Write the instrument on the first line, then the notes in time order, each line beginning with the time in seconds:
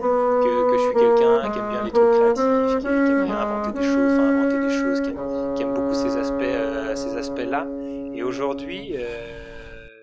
bassoon
0.00 B3
0.93 A#3
1.42 G#3
1.92 A#3
2.35 C4
2.82 C#4
3.27 G#3
3.73 C#4
5.14 C#3